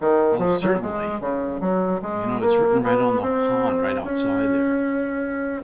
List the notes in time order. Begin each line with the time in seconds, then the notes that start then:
0.00 D#3
0.38 F3
0.61 F#3
0.82 G#3
1.20 C#3
1.60 F#3
2.02 G#3
2.41 A#3
2.83 B3
3.21 C4
4.04 C#4